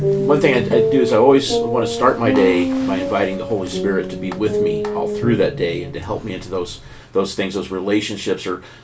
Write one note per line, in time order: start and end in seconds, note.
0.00 0.69 G3
0.69 1.44 A3
1.49 2.24 A#3
2.24 2.97 C4
2.97 3.71 C#4
3.71 4.46 F#3
4.47 5.22 G#3
5.22 5.97 C#3